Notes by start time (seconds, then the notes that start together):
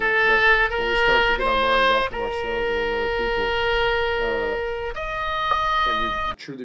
0.00 A4
0.70 A#4
1.38 C5
2.12 A#4
4.94 D#5